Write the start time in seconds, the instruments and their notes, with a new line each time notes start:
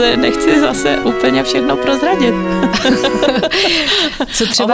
0.00 cello C#4, viola E4, violin G#4 E5
0.70 cello A#3, viola C#4, violin F#4 F#5
1.05 viola F#4, violin E5
1.40 cello B3, violin D#5
1.77 violin B4
2.07 cello F#3, viola E4, violin C#5
2.42 violin A#4
2.78 cello B2, viola D#4, violin F#4 B4